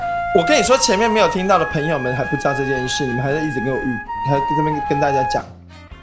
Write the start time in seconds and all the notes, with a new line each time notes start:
0.00 F5
0.69 A#5
1.36 G#5
4.06 A#5
4.72 G#5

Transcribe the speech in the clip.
我跟你说，前面没有听到的朋友们还不知道这件事，你们还在一直跟我预，还跟这边跟大家讲。